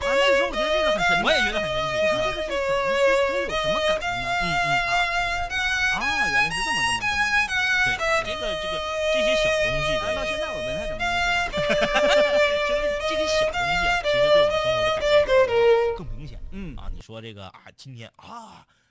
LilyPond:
\new Staff \with { instrumentName = "violin" } { \time 4/4 \tempo 4 = 120 cis''4 dis''4 f''8 fis''8 dis''4~ | dis''4 cis''2 dis''4 | f''2. fis''4 | gis''4 ais''4 gis''4 fis''4 |
e''8 dis''2.~ dis''8~ | dis''2 f''4 d''4~ | d''2 dis''4 f''4 | d''4 dis''4 d''8 c''8 ais'4 | }